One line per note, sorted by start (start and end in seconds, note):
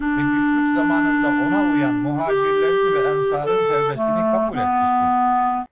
0.00 2.25 D4
2.25 3.39 G4
3.43 3.94 A4
3.94 4.50 A3
4.52 5.66 B3